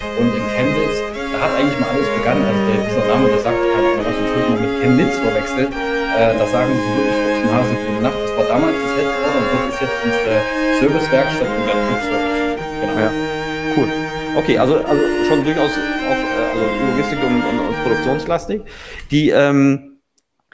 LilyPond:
<<
  \new Staff \with { instrumentName = "violin" } { \time 4/4 \tempo 4 = 105 dis''2 f''2 | dis''2 cis''4 dis''4 | f''2 g''4 gis''4~ | gis''2 dis''4 f''4~ |
f''4 g''4 gis''4 g''4 | f''2 g''2~ | g''2 ais''4 g''4~ | g''4 f''2 g''4 | }
  \new Staff \with { instrumentName = "violin" } { \time 4/4 c''2 cis''2~ | cis''4 c''4 ais'4 gis'4~ | gis'2 ais'4 c''4~ | c''2. cis''4~ |
cis''2 c''4 ais'4 | c''4 ais'2.~ | ais'1 | c''2 ais'2 | }
  \new Staff \with { instrumentName = "viola" } { \time 4/4 gis'2. ais'4~ | ais'4 gis'4 f'4 dis'4 | cis'2. dis'4~ | dis'2 gis'2~ |
gis'4 ais'4 dis'2~ | dis'4 d'4 dis'2~ | dis'2 f'4 dis'4~ | dis'2 d'4 ais4 | }
  \new Staff \with { instrumentName = "cello" } { \time 4/4 gis2 cis'8 c'8 ais8 gis8 | g4 gis4 ais4 c'4 | cis'2 ais4 gis4~ | gis2. cis'4 |
c'4 ais4 dis'4 dis4 | gis4 ais4 dis2~ | dis2 d'4 dis'8 d'8 | c'8 ais8 gis4 ais4 dis4 | }
>>